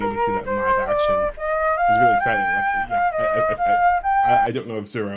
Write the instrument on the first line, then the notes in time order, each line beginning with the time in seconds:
flute
0.00 A#4
0.45 C5
0.86 D5
1.37 D#5
1.77 F5
2.20 G5
2.89 F5
3.11 D#5
3.57 F5
4.02 G5